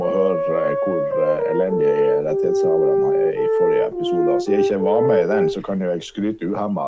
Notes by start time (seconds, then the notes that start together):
0.00 C#5
1.11 C5
1.38 A#4
1.68 A4
2.27 G4
3.35 A4
3.91 F4
4.45 G4
4.77 A4
5.27 G4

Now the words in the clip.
å høre eh, hvor eh, elendige rettighetshaverne er i forrige episode. Siden jeg ikke var med i den, så kan jo jeg skryte uhemma